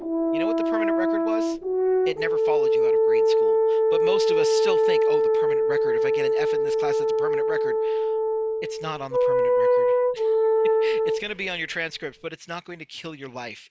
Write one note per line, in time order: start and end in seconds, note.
0.00 1.61 E4
1.61 2.15 F#4
2.16 9.10 A4
9.10 10.16 B4
10.16 11.24 A4